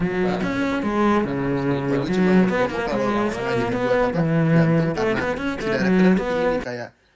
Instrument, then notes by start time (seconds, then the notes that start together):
cello
0.00 F#3
0.42 C#4
0.83 G#3
1.24 C#3
2.08 F#3
2.49 B3
2.69 A#3
2.91 G#3
3.32 A#3
3.72 B3
4.13 E3
4.95 A3
5.19 B3
5.37 C#4
5.60 A3
5.79 F#3
6.17 B3